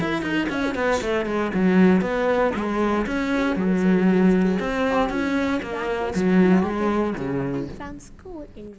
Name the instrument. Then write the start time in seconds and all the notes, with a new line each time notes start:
cello
0.00 E4
0.21 D#4
0.49 C#4
0.75 B3
1.01 A3
1.25 G#3
1.54 F#3
2.01 B3
2.55 G#3
3.06 C#4
3.55 F#3
4.59 C4
5.09 C#4
5.62 A#3
6.15 F#3
6.62 G#3
7.17 C#3